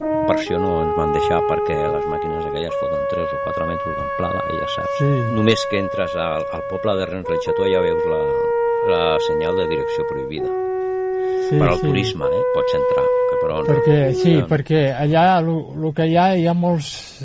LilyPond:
\new Staff \with { instrumentName = "horn" } { \time 4/4 \tempo 4 = 133 dis'4 gis'2.~ | gis'2 cis''2~ | cis''1~ | cis''1 |
b'8 ais'2.~ ais'8~ | ais'2. fis'4~ | fis'2. b'4~ | b'2 ais'4 fis'4 | }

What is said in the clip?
per això no ens van deixar perquè les màquines aquelles foten 3 o 4 metres d'amplada i ja saps. Sí. Només que entres al, al poble de Rens ja veus la, la senyal de direcció prohibida. Sí, per al sí. turisme, eh? Pots entrar. Que però Perquè, sí, no- perquè allà el que hi ha, hi ha molts